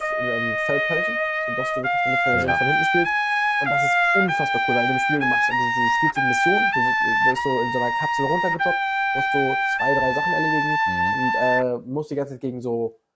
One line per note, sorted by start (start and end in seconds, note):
0.00 1.83 D#5
1.83 2.44 F5
2.47 3.04 G5
3.04 3.66 G#5
3.66 4.27 F5
4.27 5.19 G5
5.20 5.50 G#5
5.50 6.11 A#5
6.15 6.72 G5
6.72 7.33 A5
7.35 8.57 A#5
8.59 9.78 G5
9.78 11.62 A5